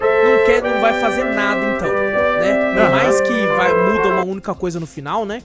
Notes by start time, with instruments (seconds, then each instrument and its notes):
0.00 tuba A3, trombone A4, horn C5, trumpet E5
0.59 tuba B3, trombone G4, horn D5, trumpet G5
1.19 tuba C4, trumpet E5
1.50 horn C5
1.81 tuba G3, horn B4, trumpet D5
2.13 tuba B3, horn D5
2.43 tuba C4, trumpet E5
2.73 horn C5
3.04 tuba G3, trumpet D5
3.32 horn B4
3.49 trombone F4
3.63 tuba A3, trombone E4, trumpet C5
3.94 trombone F#4, horn A4
4.08 trombone E4, horn G4